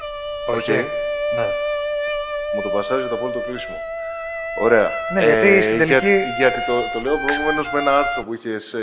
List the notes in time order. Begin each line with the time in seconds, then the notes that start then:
0.00 D5
3.55 E5
5.86 F5
7.05 G5
7.64 F5